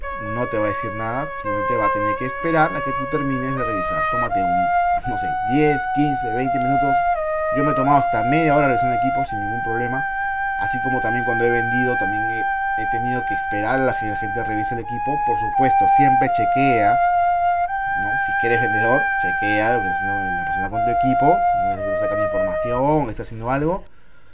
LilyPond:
\new Staff \with { instrumentName = "flute" } { \time 4/4 \tempo 4 = 84 cis''2 c''4 cis''4~ | cis''4 dis''4 f''4 fis''4~ | fis''4 f''4 dis''4 f''4~ | f''4 g''2.~ |
g''1~ | g''8. gis''4 g''4 f''4~ f''16~ | f''8. g''2.~ g''16~ | g''4 f''4. dis''4. | }